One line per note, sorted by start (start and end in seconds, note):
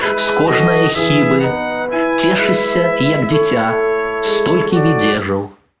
0.00 0.47 G#3
0.00 0.46 E4
0.00 0.48 G#4
0.00 0.47 B4
0.46 0.94 F#3
0.46 0.93 F#4
0.46 0.95 A4
0.46 0.94 D#5
0.94 1.42 E3
0.94 1.41 G#4
0.94 3.29 B4
0.94 1.40 E5
1.40 1.92 B3
1.40 1.88 D#4
1.40 1.87 F#5
1.89 4.71 E4
1.89 2.36 E4
1.89 2.38 G#5
2.36 3.30 G#3
2.36 3.31 E5
3.29 4.25 A3
3.29 5.18 A4
3.29 4.73 C#5
4.25 4.72 G#3
4.71 5.19 F#3
4.71 5.18 F#4
4.71 5.19 D5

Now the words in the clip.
з кожнае хібы, цешышся, як дзіця, столькі відзежаў,